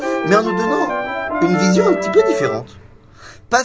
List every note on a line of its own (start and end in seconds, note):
0.00 0.42 E4
0.00 0.44 G4
0.00 0.21 C5
0.00 0.43 G5
0.21 0.42 A#4
0.42 0.63 F4
0.42 1.04 F4
0.42 0.88 A5
0.48 0.87 A4
0.66 0.86 D4
0.86 1.06 B3
0.86 1.08 D5
0.86 1.31 G5
1.04 1.28 C#4
1.04 1.26 E4
1.04 1.51 E5
1.29 1.72 D4
1.29 1.51 F4
1.29 1.76 F5
1.52 1.73 A4
1.52 2.15 D5
1.72 2.15 G3
1.72 1.96 A#4
1.72 2.61 E5
1.96 2.17 E4
2.15 2.60 A3
2.15 2.38 A4
2.15 2.58 C#5
2.40 2.61 G4